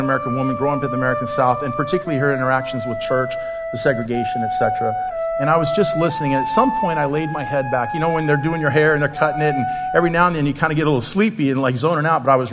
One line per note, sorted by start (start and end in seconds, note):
0.00 2.03 D5
2.04 4.07 E5
4.10 5.10 F#5
5.10 6.07 E5
6.07 7.09 A5
7.11 9.12 G#5
9.12 10.13 F#5